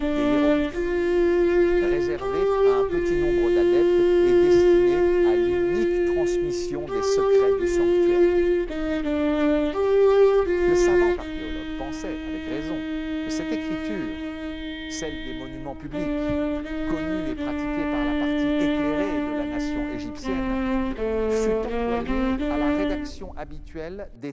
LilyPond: \new Staff \with { instrumentName = "viola" } { \time 4/4 \tempo 4 = 83 d'4 f'2 g'4 | f'1~ | f'4. g'4 f'4. | dis'8 d'4 g'4 f'4 dis'8~ |
dis'1~ | dis'2 d'4 dis'4 | d'1 | c'4 a4 ais8 c'8 d'4 | }